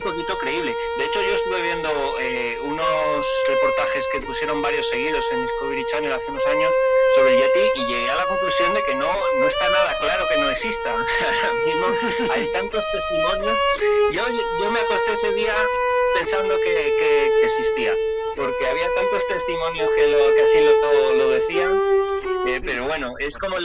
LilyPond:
\new Staff \with { instrumentName = "violin" } { \time 4/4 \tempo 4 = 85 ais'1 | c''2 ais'2~ | ais'4 c''2 cis''4~ | cis''4 c''8 d''8 dis''4 ais'4~ |
ais'2 dis''4 cis''8 gis'8 | ais'2 b'4 a'4~ | a'2 b'2 | a'2~ a'8 g'4 fis'8 | }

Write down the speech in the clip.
poquito creíble. De hecho, yo estuve viendo eh, unos reportajes que pusieron varios seguidos en Discovery Channel hace unos años sobre el Yeti y llegué a la conclusión de que no, no está nada claro que no exista. ahora mismo hay tantos testimonios. Yo, yo me acosté ese día pensando que, que, existía, porque había tantos testimonios que, lo, que así lo, lo decían eh, pero bueno, es como el